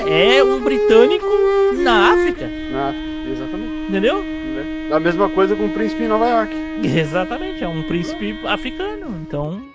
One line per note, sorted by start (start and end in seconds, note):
0.00 0.59 G4
0.59 1.18 G#4
1.20 1.75 G4
1.75 2.34 F4
2.36 9.42 D#4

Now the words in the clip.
é um britânico na África. Na África, exatamente. Entendeu? É a mesma coisa com o príncipe em Nova York. Exatamente, é um príncipe africano. Então,